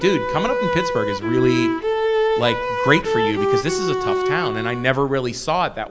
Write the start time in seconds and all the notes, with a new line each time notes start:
0.00 B4
1.21 E4
1.82 A4
2.42 B4
3.03 A4
3.35 G4
3.66 F#4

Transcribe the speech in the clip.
dude, coming up in Pittsburgh is really like great for you because this is a tough town. And I never really saw it that